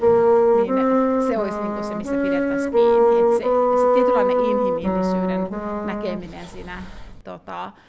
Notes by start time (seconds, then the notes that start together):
0.00 A#3
0.66 C4
1.35 G#3
2.03 C#4
2.71 A#3
3.41 B3
4.83 F#3
5.50 G#3